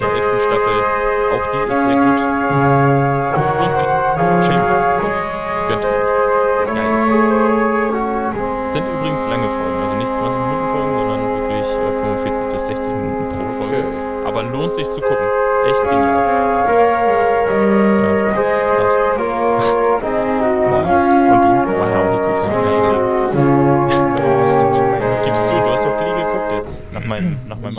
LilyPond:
<<
  \new Staff \with { instrumentName = "flute" } { \time 4/4 \tempo 4 = 72 dis''2 f''2 | fis''4 f''4 dis''2 | cis''2 dis''2~ | dis''1~ |
dis''2. f''4~ | f''4 dis''2 cis''4 | dis''4 f''4 dis''2 | cis''2 c''2 | }
  \new Staff \with { instrumentName = "flute" } { \time 4/4 c''2 cis''2~ | cis''8 c''8 cis''2 c''4 | cis''8. c''16 cis''8 cis'8 gis'2~ | gis'1~ |
gis'2 c''4 cis''4~ | cis''2 c''4 ais'4 | gis'8 fis'8 f'4 ais'4 gis'8 fis'8 | f'4 g'4 gis'2 | }
  \new Staff \with { instrumentName = "trombone" } { \time 4/4 gis'1 | fis'4 gis'2. | e'8 gis'4 fis'8 c'2~ | c'1~ |
c'2 gis'2 | ais'2 gis'4 f'4 | dis'4 cis'2 c'4 | cis'2 dis'2 | }
  \new Staff \with { instrumentName = "double bass" } { \time 4/4 gis2 cis'4 cis4 | dis4 f8 fis8 gis2 | a2 gis2~ | gis1~ |
gis2. cis'8 c'8 | ais8 gis8 g4 gis4 ais4 | c'4 cis'4 fis4 gis4 | cis4 ais4 gis2 | }
>>